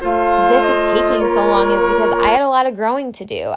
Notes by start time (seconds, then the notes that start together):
0.00 A3 F4 C5 F5
0.62 D#5
1.18 A#3 A#4 C#5